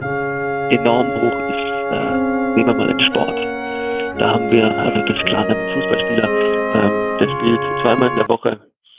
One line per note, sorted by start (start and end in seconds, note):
0.00 1.03 C#3
0.00 6.21 C#4
0.00 3.10 G#4
0.00 3.11 F5
1.03 2.07 C#4
2.08 3.11 C4
3.11 4.14 A#3
3.11 4.14 A#4
3.11 4.14 F#5
4.14 5.17 G#3
4.14 5.17 F4
4.14 5.17 F5
5.17 6.21 A#4
5.17 7.23 D#5
5.23 6.24 F#3
6.21 7.23 G#3
6.21 7.25 C4
6.21 8.27 G#4
7.23 8.26 C#3
7.23 8.27 F4
7.23 8.26 C#5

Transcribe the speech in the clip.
enorm hoch ist, äh, nehmen wir mal den Sport. Da haben wir, also das ist klar, ein Fußballspieler, ähm, der spielt zweimal in der Woche,